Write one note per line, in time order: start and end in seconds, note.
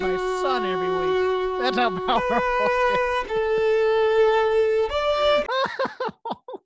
0.00 2.15 F#4
2.15 3.24 B4
3.28 4.89 A4
4.89 5.44 D5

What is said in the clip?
my son every week. That's how powerful it is. Oh